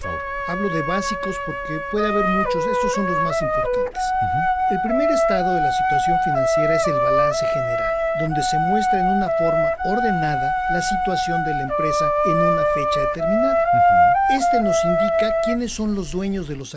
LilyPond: \new Staff \with { instrumentName = "flute" } { \time 4/4 \tempo 4 = 123 cis''1 | dis''4 b'4 cis''8. e''16 dis''8 b'8 | fis''2 e''4 fis''4~ | fis''4 e''4 d''4 e''4~ |
e''4 fis''2 e''4 | fis''1 | d''2. e''4 | f''4 g''8 f''8 e''2 | }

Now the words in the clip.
favor. Hablo de básicos porque puede haber muchos, estos son los más importantes. El primer estado de la situación financiera es el balance general, donde se muestra en una forma ordenada la situación de la empresa en una fecha determinada. Este nos indica quiénes son los dueños de los